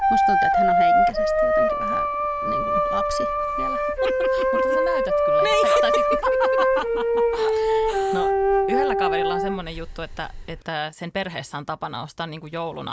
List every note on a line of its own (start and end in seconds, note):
0.00 0.54 G5
0.54 1.10 F5
1.13 1.69 D#5
1.69 3.96 D5
3.96 5.07 C5
5.07 6.21 D5
6.24 6.80 C5
6.81 7.37 A#4
7.37 7.91 A4
7.91 9.61 G4